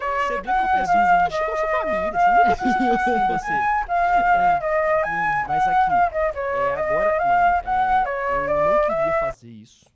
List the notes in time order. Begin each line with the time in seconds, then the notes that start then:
0.00 C#5
0.45 F#5
0.86 F5
1.30 D#5
2.13 F5
2.57 F#5
3.41 G#5
3.88 F5
4.61 D#5
5.03 G#5
5.46 F#5
5.89 F5
6.11 D#5
6.34 C#5
6.76 D#5
7.18 F5
7.64 F#5
8.05 C#5
8.47 D5
8.89 E5